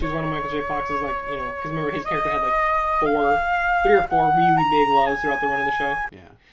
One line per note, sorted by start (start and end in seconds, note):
0.01 2.04 C#5
2.04 3.05 D#5
3.05 4.07 F5
4.09 4.57 F#5
4.57 5.06 A#5
5.06 6.07 G#5